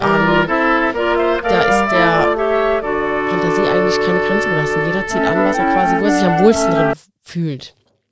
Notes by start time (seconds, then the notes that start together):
0.00 G3 G4 A#4 D5
0.24 F4
0.46 C4 E4 A4 E5
0.92 A#3 F4 A#4 D5
1.15 C5 E5
1.40 A3 A#4 D5 F5
1.66 G3
1.86 A3 E4 E5
2.12 F4 D5
2.35 G4 C#5 E5
2.81 D3 F#4 A4 D5
5.08 A3 C#4 E5
5.31 B3 D4
5.52 C#4 E4 G5
5.79 A3 C#4
6.01 D4 F#5
6.49 A3 C#4 E5
6.74 G4